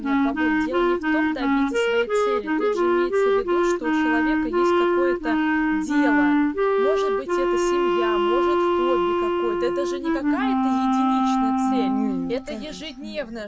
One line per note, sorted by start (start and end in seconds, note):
0.00 0.33 C#4
0.33 0.67 D#4
0.70 0.99 F4
0.99 1.34 D#4
1.38 1.71 C#4
1.71 2.05 A#4
2.06 2.41 G#4
2.43 2.59 D#4
2.59 2.75 G#4
2.75 3.09 F4
3.09 3.44 G4
3.44 3.78 F4
3.80 4.49 D#4
4.49 5.18 F4
5.19 5.85 D#4
5.85 6.54 D4
6.54 7.23 G4
7.26 10.01 F4
10.01 10.18 E4
10.19 10.36 D4
10.36 12.43 C4